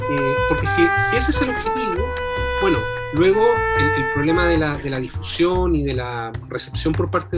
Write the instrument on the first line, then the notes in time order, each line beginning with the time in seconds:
oboe
0.00 B4
0.64 G4
1.33 B4
1.47 G#4
1.64 A4
1.96 B4
3.31 A4
4.27 G#4